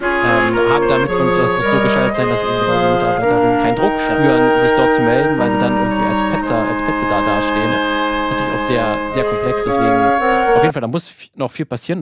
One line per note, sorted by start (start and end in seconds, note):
0.00 0.25 C#4
0.00 1.06 F4
0.00 0.51 G#4
0.00 1.63 C#5
0.25 0.52 C4
0.51 1.07 A#3
0.51 0.78 A#4
0.81 1.07 C5
1.06 1.61 F3
1.06 1.59 G#4
1.06 2.13 C#5
1.59 2.15 G3
1.59 2.12 A#4
1.59 2.69 D#5
2.13 2.65 G#3
2.13 3.22 G#4
2.13 3.20 C5
2.65 3.19 F3
2.65 3.76 F5
3.20 3.74 A#3
3.20 3.74 D4
3.20 5.89 A#4
3.74 5.36 D#3
3.74 9.10 D#4
3.74 5.36 G5
5.36 6.41 G3
5.36 6.43 A#5
5.89 6.42 C#5
6.41 9.62 G#3
6.41 9.63 C5
6.41 9.10 G#5
9.10 10.19 G#4
9.10 9.64 D#5
9.64 10.18 C#4
9.64 10.70 C#5
9.64 10.18 F5
10.18 10.46 C4
10.18 10.70 A#4
10.18 10.70 F#5
10.46 10.70 A#3